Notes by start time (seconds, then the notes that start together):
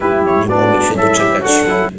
0.00 E4 G4 B4
0.25 C#5
0.45 B3 D4 F#4 D5
0.93 C#4 E4 A4 E5
1.17 G4
1.41 D4 F#4 A4 F#5
1.68 C#4 E4